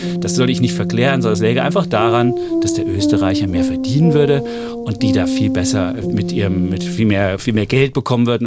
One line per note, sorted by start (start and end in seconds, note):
0.00 1.97 F3
1.97 2.47 F4
2.47 2.97 E4
2.98 3.48 D4
3.52 4.00 C4
4.00 4.99 A#3
4.99 5.99 C4
6.01 7.01 F3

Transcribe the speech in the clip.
Das soll ich nicht verklären, sondern es läge einfach daran, dass der Österreicher mehr verdienen würde und die da viel besser mit ihrem, mit viel mehr, viel mehr Geld bekommen würden